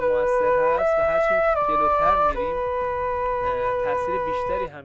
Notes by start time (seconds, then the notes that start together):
0.00 B4
0.77 E5
1.55 D5
2.34 B4